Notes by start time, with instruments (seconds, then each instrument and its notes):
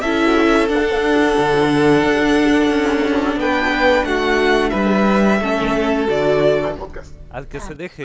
0.00 cello C#4, viola E4, violin A4 E5
0.68 viola D4, cello D4, violin F#5
1.37 cello D3
2.03 cello D4
2.69 cello C#4
3.36 cello B3, violin B4 G5
4.04 cello A3, violin F#4 F#5
4.69 cello G3, violin B4 E5
5.40 cello A3, viola C#4, violin A4
6.07 cello D3, viola F#4, violin D5